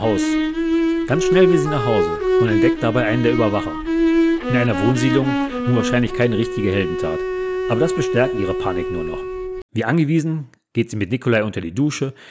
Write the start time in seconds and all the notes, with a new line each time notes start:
0.03 D#4
0.53 E4
1.10 F#4
1.65 G#4
2.20 F#4
2.48 E4
2.76 D#4
3.85 E4
4.42 B3
4.70 C#4
4.94 D#4
5.21 C#4
5.49 B3
6.08 F#4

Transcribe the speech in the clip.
Haus. Ganz schnell will sie nach Hause und entdeckt dabei einen der Überwacher. In einer Wohnsiedlung nun wahrscheinlich keine richtige Heldentat. Aber das bestärkt ihre Panik nur noch. Wie angewiesen geht sie mit Nikolai unter die Dusche,